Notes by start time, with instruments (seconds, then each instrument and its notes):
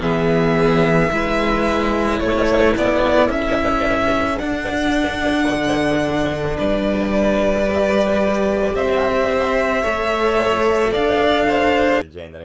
0.00 cello E3, viola B3, violin G#4 E5
1.11 cello G#3, viola E4, violin B4
2.19 cello A3, violin A4 C#5
2.77 cello B3, violin D5
3.29 cello C#4, violin E5
4.37 viola D4, cello D4, violin F#5
5.49 cello D3
6.56 cello G3, violin B4 D5
7.69 viola G4
8.74 cello C4, violin C5 E5
9.81 cello A3, viola A4, violin C#5
10.91 cello D4, violin D5 F5
11.48 violin C5